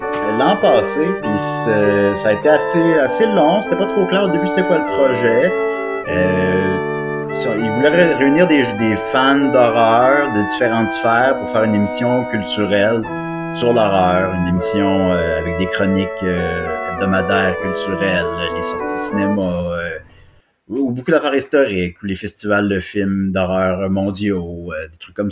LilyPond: <<
  \new Staff \with { instrumentName = "trumpet" } { \time 4/4 \tempo 4 = 99 d''2 a''4 ais''4 | a''4 g''2 fis''4 | e''2 d''2 | e''8 fis''4 g''2 fis''8 |
g''8 a''4 g''4 fis''4.~ | fis''4. gis''2~ gis''8 | e''2. fis''8 e''8 | d''2 cis''4 b'8 cis''16 d''16 | }
  \new Staff \with { instrumentName = "horn" } { \time 4/4 a'4 ais'4 d''2 | c''4 b'4 a'2 | b'4 a'8 g'8 fis'2 | g'8 a'4 b'4 a'4.~ |
a'8 b'2.~ b'8~ | b'1 | cis''1 | b'2 a'2 | }
  \new Staff \with { instrumentName = "trombone" } { \time 4/4 fis'4 g'4 fis'4 g'4 | e'4 d'4 e'4 d'4~ | d'4 cis'4 a2~ | a8 d'2 e'4 d'8 |
e'8 fis'4 e'4 dis'4.~ | dis'4. e'2~ e'8~ | e'2 a'4 fis'4~ | fis'4 e'2 fis'8 d'8 | }
  \new Staff \with { instrumentName = "tuba" } { \time 4/4 d'4 g4 d4 g4 | a4 b4 c'4 d'4 | g4 a4 d2~ | d8 d'8 c'8 b4 cis'4 d'8~ |
d'8 dis'4 e'4 b4.~ | b4. e2~ e8 | a2. ais4 | b8 a8 gis8 e8 a8 b8 d'8 b8 | }
>>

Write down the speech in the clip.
euh, l'an passé, puis ça a été assez, assez long. C'était pas trop clair au début c'était quoi le projet. Euh, ils voulaient réunir des, fans d'horreur de différentes sphères pour faire une émission culturelle sur l'horreur, une émission avec des chroniques hebdomadaires culturelles, les sorties de cinéma, ou beaucoup d'affaires historiques, ou les festivals de films d'horreur mondiaux, euh, des trucs comme